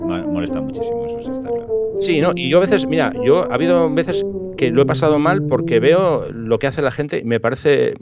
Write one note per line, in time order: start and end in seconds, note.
0.00 0.22 E4
0.22 0.46 D4
0.48 0.72 C4
0.75 1.23 A#3
1.25 1.45 C4
1.45 1.67 A#3
1.67 1.91 A3
1.92 2.16 G3
2.20 2.65 F3
2.65 3.13 C4
3.14 3.59 B3
3.59 4.07 C4
4.09 4.32 G3
4.32 4.56 F#3
4.58 4.80 E3
4.80 5.04 C3
5.05 5.53 D3
5.53 6.01 E3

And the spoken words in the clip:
molesta muchísimo, eso sí está claro. Sí, no, y yo a veces, mira, yo ha habido veces que lo he pasado mal porque veo lo que hace la gente y me parece